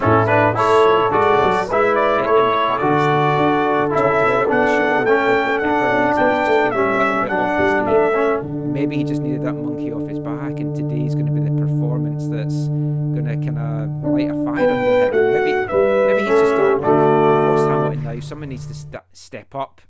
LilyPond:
<<
  \new Staff \with { instrumentName = "trumpet" } { \time 4/4 \tempo 4 = 107 a'8 b'8 cis''4 d''4 e''8 d''8 | cis''4 d''2 e''4 | fis''4 g''4 fis''4 g''4 | e''4 fis''4 e''4 fis''4~ |
fis''1~ | fis''1~ | fis''2 g''4 fis''4 | e''2 d''2 | }
  \new Staff \with { instrumentName = "horn" } { \time 4/4 e'4 a'2 b'4 | a'1~ | a'2. b'4 | a'1~ |
a'1~ | a'1~ | a'2 b'4 fis'4 | b'4 a'8 g'8 fis'2 | }
  \new Staff \with { instrumentName = "trombone" } { \time 4/4 cis'8 d'8 e'4 fis'4 e'4~ | e'4 fis'2 e'4 | d'4 cis'4 d'2 | cis'4 d'4. cis'8 d'4~ |
d'1~ | d'1~ | d'1~ | d'4 cis'4 a2 | }
  \new Staff \with { instrumentName = "tuba" } { \time 4/4 a,4 a4 gis8 fis8 gis4 | a4 d4 d'4 cis'4 | b4 a4 d'8 cis'8 b8 a8 | g4 fis8 g8 a4 d4~ |
d1~ | d1~ | d4 d'4 b4 a4 | g4 a4 d2 | }
>>